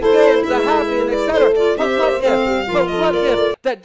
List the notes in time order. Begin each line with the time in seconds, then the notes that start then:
0.00 A3 E4 A4 C5
0.43 G#3 B4 E5
0.67 A4
0.87 B4
1.11 D5
1.32 A3 A4 C5
1.55 F4 D5
1.76 C4 G4 C5 E5
1.98 A#3
2.20 A3 C4 F5
2.45 G3
2.65 F3 F4 A#4
2.87 A4 D#5
3.10 A#3 A#4 D5
3.35 A3